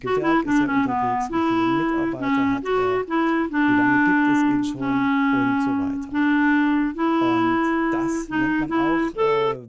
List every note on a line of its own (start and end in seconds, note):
0.04 0.21 F#4
0.21 0.43 E4
0.44 0.66 D4
0.66 0.87 C#4
0.87 1.29 B3
1.29 2.16 E4
2.17 2.61 C#4
2.61 3.05 F#4
3.07 3.49 E4
3.49 4.77 D4
4.77 6.08 C#4
6.11 6.94 D4
6.94 8.25 E4
8.28 8.67 D#4
8.67 9.10 E4
9.15 9.56 A4